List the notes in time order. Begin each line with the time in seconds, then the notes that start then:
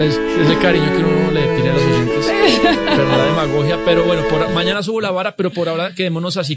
0.00 A3 C#4 E4 A4
0.32 G#3
0.67 F#3 F#4
1.02 A4
1.35 E3 E4 B4
1.72 G#4
2.02 A3 A4 C#5
2.70 G#3 B4 D5
3.40 A3 A4 C#5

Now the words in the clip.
Es, es, el cariño que uno le tiene a los oyentes, perdón la demagogia, pero bueno, por, mañana subo la vara, pero por ahora quedémonos así,